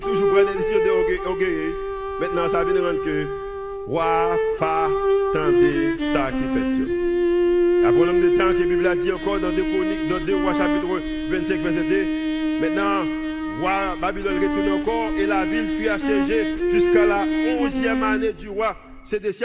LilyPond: \new Staff \with { instrumentName = "viola" } { \time 4/4 \tempo 4 = 105 g'4 a'4 g'2~ | g'2. a'4 | g'4. f'8 e'8 d'8 c'4 | f'1 |
dis'2 d'4 dis'4~ | dis'1~ | dis'4 d'4 dis'2 | cis'8 dis'8 f'4 dis'8. cis'16 c'4 | }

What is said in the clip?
toujours prend des décisions orgueilleuses. Maintenant ça vient de rendre que roi pas tendez ça qui fait yo. Après nombre de temps que la Bible a dit encore dans 2 Chroniques, dans 2 Rois chapitre 25 verset 2, maintenant, roi Babylone retourne encore et la ville fut assiégée jusqu'à la onzième année du roi. De